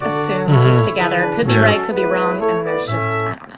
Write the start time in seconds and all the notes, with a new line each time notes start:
0.00 D3 F#4 A4 D5
0.48 A3 E4 C#5
0.94 E3 G#4 B4
1.19 D4
1.44 F#3 C#4 F#4 A4
1.88 G#3 B3 E4
1.95 B4
2.39 A3 C#5
2.63 B3 D5
2.86 A2 C#4 E5
2.93 A4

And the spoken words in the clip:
assume piece together. Could be Yeah. right, could be wrong and there's just I don't know.